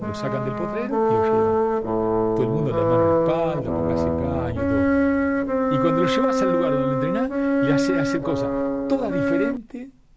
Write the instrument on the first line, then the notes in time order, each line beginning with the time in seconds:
bassoon
0.00 G#3
0.90 A3
1.83 A2
2.69 E3
3.64 E2
4.55 C#4
5.46 C4
7.28 C#4
8.21 C#3
9.08 C#4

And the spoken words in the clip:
Lo sacan del potrero y lo llevan. Todo el mundo le da mano en la espalda porque hace caño y todo. Y cuando lo llevas al lugar donde lo entrenás, le hace hacer cosas todas diferentes